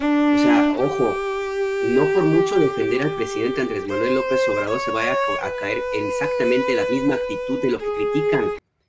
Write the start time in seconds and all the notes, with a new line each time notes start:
0.00 D4
0.77 G4
3.88 C5
4.68 C#5
5.42 B4
7.79 G#4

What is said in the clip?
O sea, ojo, no por mucho defender al presidente Andrés Manuel López Obrador se vaya a, caer en exactamente la misma actitud de lo que critican.